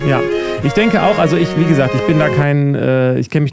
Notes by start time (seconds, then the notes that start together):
0.00 C#4 F4 G#4 C#5
0.30 C4 D#5
0.60 A#3 A#4 C#5 F5
0.92 G#3
1.23 F#3 D#5
1.82 G#3 G#4 C5
2.15 F#4